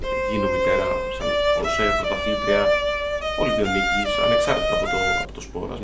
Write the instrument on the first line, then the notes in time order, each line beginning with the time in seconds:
violin
0.03 C5
1.20 D5
1.63 E5
2.03 D5
3.21 D#5
3.64 F5
4.04 D5
4.45 D#5
4.85 F5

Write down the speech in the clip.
γίνω μητέρα σαν, ως ε, πρωταθλήτρια Ολυμπιονίκης, ανεξάρτητα από το, από το σπόρα.